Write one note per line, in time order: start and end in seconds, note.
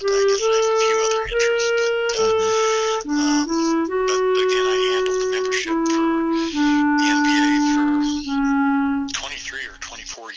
0.00 0.39 G4
0.39 1.26 A4
1.30 2.15 A#4
2.15 3.02 A4
3.04 3.45 D4
3.45 3.87 E4
3.87 5.61 F#4
5.65 6.51 E4
6.51 8.23 D4
8.23 9.10 C#4